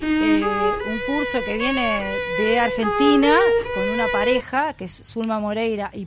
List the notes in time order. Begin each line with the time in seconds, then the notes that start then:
0.01 D#4
0.41 G#4
0.80 B4
1.59 C#5
2.00 B4
2.82 G#4
3.22 A#4
3.64 B4